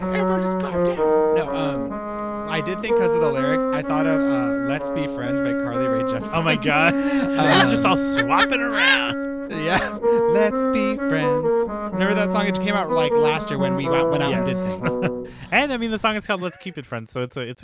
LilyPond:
\new Staff \with { instrumentName = "bassoon" } { \time 4/4 \tempo 4 = 126 fis4. f8 dis4 cis4 | gis2 ais4 c'4 | cis'2 cis4 cis'4 | c'4 gis4 cis'2~ |
cis'1 | gis4 ais4 c'4 cis'8 b8 | ais8 gis8 fis2 b8 ais8 | gis8 fis8 e4 fis4 b,4 | }